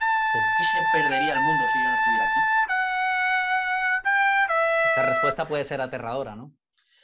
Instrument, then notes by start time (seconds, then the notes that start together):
trumpet
0.00 A5
1.10 G5
1.34 A5
2.68 F#5
4.03 G5
4.48 E5